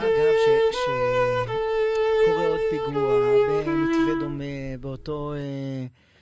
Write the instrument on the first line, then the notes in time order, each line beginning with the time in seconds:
violin
0.00 A4
0.73 B4
1.47 A4
2.92 G#4
3.65 E4